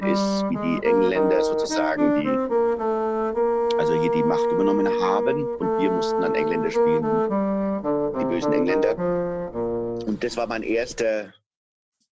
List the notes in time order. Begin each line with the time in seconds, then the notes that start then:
0.00 G3
0.53 G#3
0.83 A#3
1.12 D#3
1.68 D#4
1.96 D4
2.24 C4
2.49 A#3
2.77 A3
3.33 A#3
5.60 A3
6.73 A#3
7.01 A3
7.28 G3
7.82 D3
8.12 C3
8.40 D3
8.65 D#3
8.97 F3
9.51 A#2